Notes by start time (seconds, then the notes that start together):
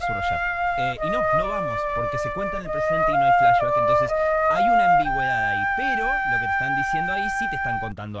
0.00 F5
0.97 D#5
1.42 D5
2.64 D#5
3.12 F5
3.59 D5
4.08 D#5
4.55 F5
5.04 G5